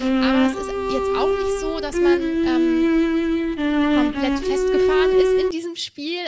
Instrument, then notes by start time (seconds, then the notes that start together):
viola
0.00 C4
0.53 G4
1.93 F4
2.20 E4
3.57 D4
4.13 C#4
4.42 F#4